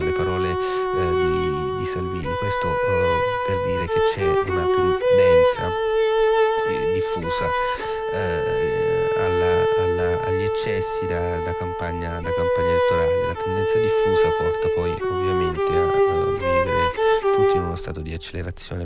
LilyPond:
\new Staff \with { instrumentName = "violin" } { \time 4/4 \tempo 4 = 108 fis'1 | b'2. a'8 g'8 | fis'4 b'4 a'2~ | a'4 b'4 a'2~ |
a'1~ | a'2 b'2 | a'2. fis'4 | g'4. c''8 b'8 a'8 g'4 | }